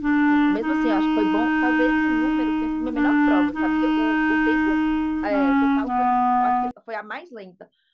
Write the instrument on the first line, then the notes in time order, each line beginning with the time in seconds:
clarinet
0.00 D4
0.59 D#4
2.93 D4
3.52 D#4
5.28 C#4
5.84 B3